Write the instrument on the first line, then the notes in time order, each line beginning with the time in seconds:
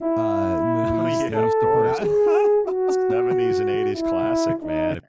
horn
0.00 E4
1.32 A4
2.00 G#4
2.64 F#4
3.94 E4
4.62 D#4